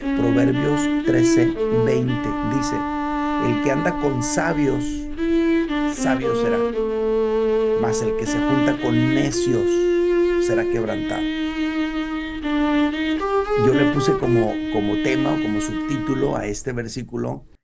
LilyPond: \new Staff \with { instrumentName = "viola" } { \time 4/4 \tempo 4 = 116 cis'4 d'4 e'4 a4 | d'1~ | d'2 e'4 d'8 c'8 | ais4 a2. |
d'4 dis'4 f'2~ | f'4 dis'2. | d'4 dis'8 g'8 gis'8 d'8 g'8 f'8 | dis'1 | }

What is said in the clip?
Proverbios 13, 20. Dice, el que anda con sabios, sabio será, mas el que se junta con necios será quebrantado. Yo le puse como, como tema o como subtítulo a este versículo,